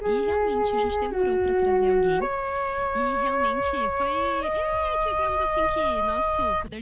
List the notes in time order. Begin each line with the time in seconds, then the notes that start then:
0.00 G#4
1.11 F#4
2.21 C#5
4.41 D#5